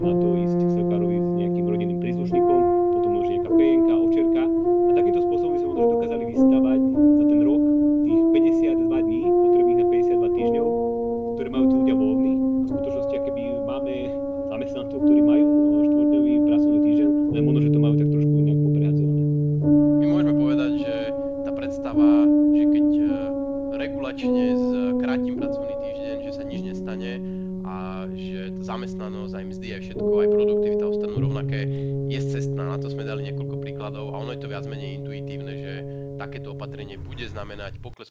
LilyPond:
\new Staff \with { instrumentName = "tuba" } { \time 4/4 \tempo 4 = 52 f2 f'4 e'4 | f'4 ais8 c'8 d'4 e'4 | f'4 ais4 c'4 cis'4~ | cis'4 d'2 d4~ |
d4 d'4 cis'4 d'4 | cis'4 b4 cis'4 fis4~ | fis2 gis4 cis4~ | cis1 | }